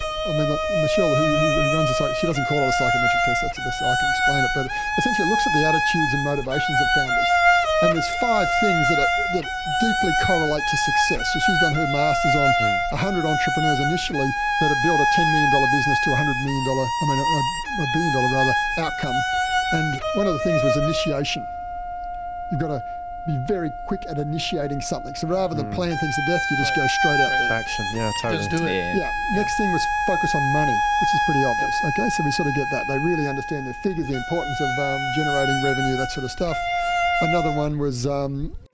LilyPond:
\new Staff \with { instrumentName = "violin" } { \time 4/4 \tempo 4 = 51 dis''2 f''4 fis''4 | gis''4. fis''8 f''8 dis''16 f''4~ f''16 | fis''4 gis''8 fis''8 f''4 fis''4 | gis''2 ais''4 gis''4 |
fis''4 dis''4 f''2~ | f''2 g''4. gis''16 ais''16 | gis''1~ | gis''4 fis''2 f''4 | }